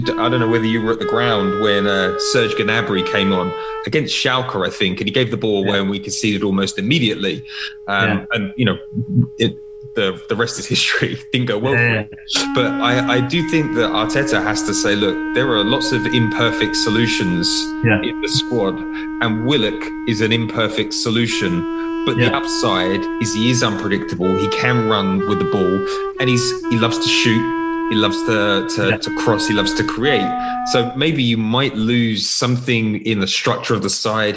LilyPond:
\new Staff \with { instrumentName = "clarinet" } { \time 4/4 \tempo 4 = 62 e'4 gis'2 a'4 | gis'1~ | gis'1~ | gis'8. cis'4 dis'2~ dis'16~ |
dis'1~ | dis'2 e'2~ | e'4 a'4 g'4 fis'8 e'8~ | e'2 dis'4 b4 | }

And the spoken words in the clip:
I don't know whether you were at the ground when uh, Serge Gnabry came on against Schalke, I think, and he gave the ball away yeah. and we conceded almost immediately. Um, yeah. And you know, it, the the rest is history. Didn't go well yeah. But I, I do think that Arteta has to say, look, there are lots of imperfect solutions in the squad, and Willock is an imperfect solution. But yeah. the upside is he is unpredictable. He can run with the ball, and he's he loves to shoot. He loves to to, yeah. to cross. He loves to create. So maybe you might lose something in the structure of the side.